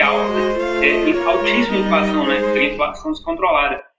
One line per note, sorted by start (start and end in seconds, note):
0.00 0.55 G#3
0.00 0.29 G#4
0.00 1.12 C5
0.00 0.56 D#5
0.29 0.54 F#4
0.54 1.10 A3
0.54 1.64 F4
0.54 0.87 F5
0.88 1.12 D#5
1.12 1.40 A#3
1.12 2.22 A#4
1.12 1.67 C#5
1.40 1.67 G#3
1.68 2.22 G3
1.68 2.79 D#4
1.68 2.23 D#5
2.22 2.78 G#3
2.22 2.77 G#4
2.22 2.78 C5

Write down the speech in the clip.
alta, é, altíssima inflação, né? Aquela inflação descontrolada.